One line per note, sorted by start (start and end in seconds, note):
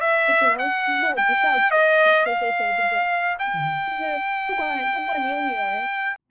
0.00 0.56 E5
0.58 1.14 F#5
1.16 1.71 G5
1.71 2.25 D#5
2.25 3.37 F5
3.38 6.16 G5